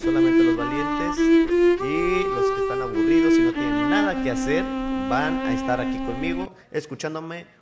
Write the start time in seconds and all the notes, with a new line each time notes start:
0.03 E4
0.58 D4
1.16 E4
1.48 F4
1.77 G4
2.94 E4
3.55 D4
4.10 C4